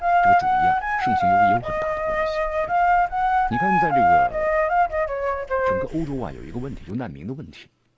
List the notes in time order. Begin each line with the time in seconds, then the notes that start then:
0.00 F5
0.40 F#5
0.80 G#5
1.00 F#5
1.19 F5
1.61 D#5
2.67 F5
3.09 F#5
3.50 G#5
3.90 F5
4.30 D#5
4.69 F5
4.89 D#5
5.07 C#5
5.49 C5